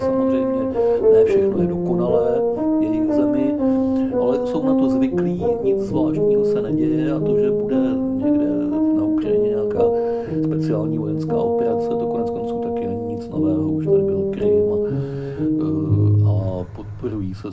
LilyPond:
\new Staff \with { instrumentName = "tuba" } { \time 4/4 \tempo 4 = 117 c'4. ais8 a8 g8 f4 | ais4 dis'4 d'4 c'4 | b4 c'4 f8 ais8 g8 dis8 | gis4 dis4 gis4 c'4 |
d'4 dis'4 gis4 ais4 | dis2 ais2~ | ais2 dis4 g4 | gis4 cis4 dis4 gis,4 | }